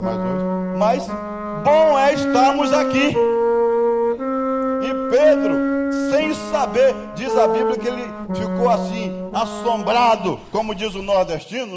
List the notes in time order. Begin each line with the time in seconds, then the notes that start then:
0.00 F#3
1.07 G#3
2.10 C#4
2.59 C4
3.13 A#3
4.17 C4
5.17 C#4
6.20 G#3
7.25 A3
7.75 G#3
8.27 F#3
9.30 G#3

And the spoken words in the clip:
mais hoje. Mas bom é estarmos aqui. E Pedro, sem saber, diz a Bíblia que ele ficou assim, assombrado, como diz o nordestino,